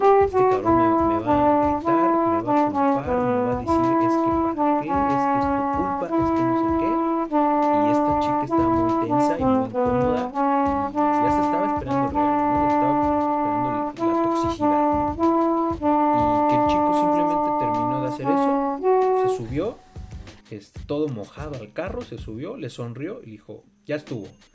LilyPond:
\new Staff \with { instrumentName = "saxophone" } { \time 4/4 \tempo 4 = 99 g'8 fis'8 e'4 d'4 e'4 | d'8 cis'8 b4 e'4. d'8 | cis'2 e'2 | d'2 e'4 d'8 c'8 |
b4 cis'4 d'4. cis'8 | d'2. e'4 | d'4 e'4 d'2~ | d'2 cis'4 fis'4 | }